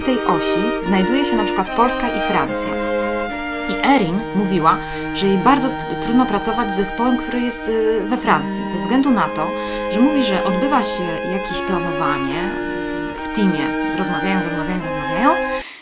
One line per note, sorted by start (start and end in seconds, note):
0.00 0.82 D#4
0.00 0.83 G4
0.00 1.63 A#4
0.00 0.81 D#5
0.83 1.65 D4
0.83 1.65 F4
0.83 1.65 A#5
1.64 2.05 C4
1.64 3.28 D#4
1.64 2.47 D#5
1.64 2.47 G5
2.05 2.46 A#3
2.47 3.29 G#3
2.47 3.29 C5
2.47 4.12 F5
3.28 4.10 A#3
3.28 4.10 D4
3.28 9.03 A#4
4.10 6.56 D#3
4.10 11.48 D#4
4.10 8.21 G5
6.56 8.20 D#4
8.21 9.03 G3
8.21 9.04 A#5
9.03 11.48 G#3
9.03 11.49 C5
9.03 13.15 G#5
11.48 12.31 C#4
11.48 13.12 F4
11.48 12.30 C#5
12.30 13.15 D4
12.30 14.76 A#4
13.15 15.62 D#4
13.15 13.98 D#4
13.15 14.80 G5
13.98 14.79 D4
14.79 15.61 C4
14.79 15.61 C5
14.79 15.62 G#5